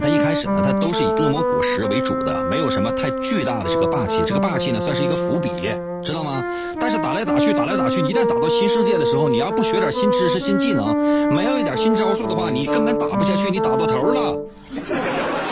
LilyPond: \new Staff \with { instrumentName = "bassoon" } { \time 4/4 \tempo 4 = 133 d'4 g4 a4 b4 | c'1 | e4 a8 g8 f2~ | f2 f'4 dis'4 |
d'4 c'4 ais2~ | ais4 a4 b4 cis'4 | d'2 a4 a,4 | d4 g4 a4 d4 | }